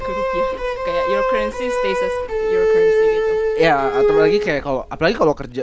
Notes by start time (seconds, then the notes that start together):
0.00 C5
0.57 B4
0.76 C5
1.52 B4
2.28 A4
3.77 G#4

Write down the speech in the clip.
ke rupiah. Kayak your currency stays as your currency gitu. ya atau lagi kayak kalau apalagi kalau kerja